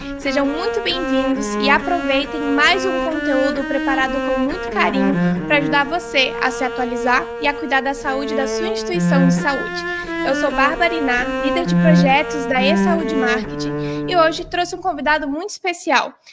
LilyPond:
\new Staff \with { instrumentName = "cello" } { \time 4/4 \tempo 4 = 134 cis'8 c'8 ais4 c'4 gis4 | cis'4 ais4 c'4 d'4 | dis'4 c'4 ais8 gis8 g8 f8 | dis4 ais2.~ |
ais2 a2 | f4 f'4. e'8 d'8 c'8 | ais4 c'4 f4 ais4 | g4 a4 d2 | }